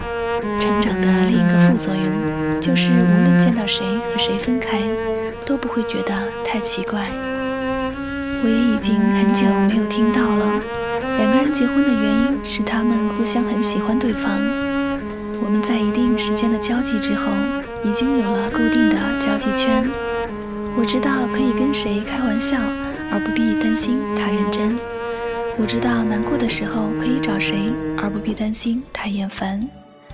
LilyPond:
\new Staff \with { instrumentName = "cello" } { \time 4/4 \tempo 4 = 68 ais8 gis8 fis8 f8 dis4 f4 | ais4 a4 ais2 | c'4 cis'4 g4 gis4 | ais8 c'8 cis'4 gis2 |
cis'4 gis2 cis'4 | ais4 dis'8 cis'8 c'8 ais8 gis4~ | gis4 cis'4 dis'4 gis4 | ais4 ais,4 dis2 | }